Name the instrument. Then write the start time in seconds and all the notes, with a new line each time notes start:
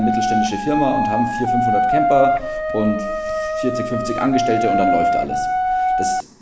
flute
0.00 F#5
0.49 G#5
1.44 F#5
1.91 F5
2.39 D#5
4.29 F5
5.26 F#5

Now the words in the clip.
mittelständische Firma und haben 400, 500 Camper und 40, 50 Angestellte und dann läuft alles. Das